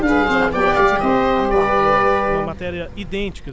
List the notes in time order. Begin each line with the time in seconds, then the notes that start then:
0.00 D4 G#4 B4 F5
0.26 C4 C5
0.51 B3 G4 D5 G5
0.75 G3 F5
0.99 C4 C5 D#5
1.48 G3 B4 D5